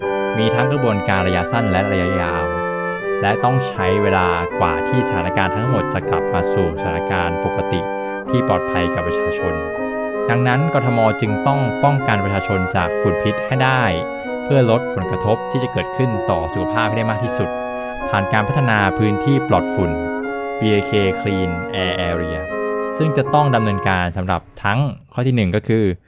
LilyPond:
<<
  \new Staff \with { instrumentName = "trumpet" } { \time 4/4 \tempo 4 = 80 g''4 fis''4 e''4 d''4~ | d''4 c''4 b'4 a'4 | g'4 g''2 dis''4~ | dis''2 f''4 fis''4 |
f''4 dis''4 fis''2 | ais''2. gis''4~ | gis''4 fis''2 f''4~ | f''4 dis''2 cis''4 | }
  \new Staff \with { instrumentName = "horn" } { \time 4/4 b'8 c''8 d''4. c''4. | b'4 a'4 g'4 fis'4 | d'4 b'2 g'4 | gis'1~ |
gis'8 ais'8 c''4 cis''4 b'4 | ais'8 b'8 cis''4 dis''2 | cis''8 b'8 ais'4 gis'2 | ais'2 gis'2 | }
  \new Staff \with { instrumentName = "trombone" } { \time 4/4 d'4. g'4. a'4 | g'8 fis'8 e'4 d'4. c'8 | b4 d'2 c'4~ | c'8 cis'8 dis'8 c'8 cis'4 dis'4 |
f'8 fis'8 gis'4 cis'4 dis'8 e'8 | fis'1 | f'4 fis'4 dis'4 cis'4~ | cis'2 c'4 f'4 | }
  \new Staff \with { instrumentName = "tuba" } { \time 4/4 g8 a8 b4 c'4 f4 | g4 a4 b8 c'8 d'8 d8 | g2. c'4 | gis8 ais8 c'8 gis8 cis'4 c'4 |
cis'4 gis4 ais4 b4 | fis4 fis'8 f'8 dis'8 cis'8 b4 | cis'4 dis'4 c'4 cis'4 | ais4 fis4 gis4 cis4 | }
>>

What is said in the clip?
มีทั้งกระบวนการระยะสั้นและระยะยาวและต้องใช้เวลากว่าที่สถานการณ์ทั้งหมดจะกลับมาสู่สถานการณ์ปกติที่ปลอดภัยกับประชาชนดังนั้นกทมจึงต้องป้องกันประชาชนจากฝุ่นพิษให้ได้เพื่อลดผลกระทบที่จะเกิดขึ้นต่อสุขภาพให้ได้มากที่สุดผ่านการพัฒนาพื้นที่ปลอดฝุ่น BAK Clean Air Area ซึ่งจะต้องดำเนินการสำหรับทั้ง ข้อที่ 1 ก็คือ